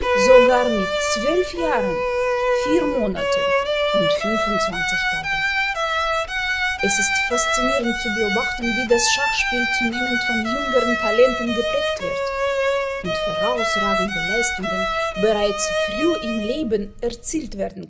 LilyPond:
\new Staff \with { instrumentName = "violin" } { \time 4/4 \tempo 4 = 115 b'4 d''2 b'4~ | b'2 cis''4 d''4 | e''4 fis''4 g''4 e''4 | fis''4 g''4 e''4 fis''4~ |
fis''8 g''8 a''4 g''4 fis''4 | e''2 dis''4 cis''4~ | cis''4 dis''4 e''4 fis''4 | e''4 dis''2. | }